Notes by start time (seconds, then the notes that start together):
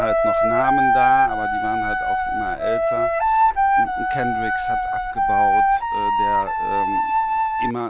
0.00 E5
0.63 G5
1.27 F#5
2.57 E5
3.19 A5
3.55 G5
3.85 F#5
5.14 G5
5.79 A#5
6.45 A5